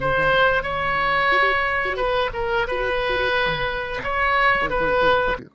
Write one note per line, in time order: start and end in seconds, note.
0.00 0.62 C5
0.62 1.96 C#5
1.96 2.30 B4
2.33 2.67 A#4
2.67 4.02 B4
4.03 4.69 C#5
4.69 5.37 B4